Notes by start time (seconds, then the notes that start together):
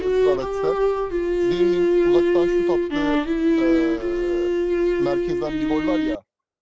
0.00 F#4
0.41 G4
1.10 F4
2.90 D4
3.25 E4
4.01 F4
5.45 D#4